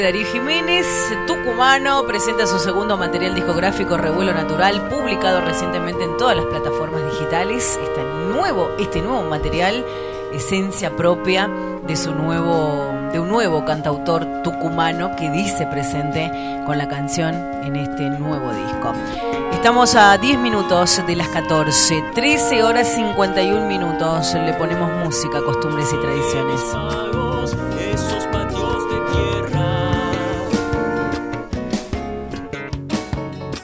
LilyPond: <<
  \new Staff \with { instrumentName = "flute" } { \time 4/4 \tempo 4 = 61 c''2 d''4 ais'4 | dis''2 d''4 dis''4~ | dis''2. c''4 | cis''4 dis''4 f''2~ |
f''2 fis''8 gis''4 f''16 fis''16~ | fis''8 gis''4 ais''4 f''4 g''8~ | g''8 f''8 dis''8 d''2~ d''8 | dis''4 d''4 c''4 ais'4 | }
  \new Staff \with { instrumentName = "oboe" } { \time 4/4 a'2 ais'4 f'4 | ais'4 c''4 ais'2~ | ais'2. gis'4~ | gis'1~ |
gis'2.~ gis'8 cis''8~ | cis''4. c''4 ais'4.~ | ais'8 a'4 ais'2~ ais'8~ | ais'8 a'8 ais'4 a'4 f'4 | }
  \new Staff \with { instrumentName = "clarinet" } { \time 4/4 f'2. d'4~ | d'4 c'4 f'4 g'4~ | g'2. dis'4 | cis'4. c'8 cis'2~ |
cis'2~ cis'8 dis'4 cis'8 | dis'8 f'4 dis'4 d'4 dis'8 | d'8 c'8 f'2. | dis'4 f'4 dis'16 d'16 dis'8 d'4 | }
  \new Staff \with { instrumentName = "bassoon" } { \time 4/4 f2 ais4 ais,4 | g4 a4 ais4 dis4~ | dis2. gis8 fis8 | f8 cis8 gis4 cis2~ |
cis4. cis'4 c'4 ais8~ | ais8 gis2 ais4 dis8~ | dis8 f4 ais4. ais,4 | c4 d8 dis8 f4 ais,4 | }
>>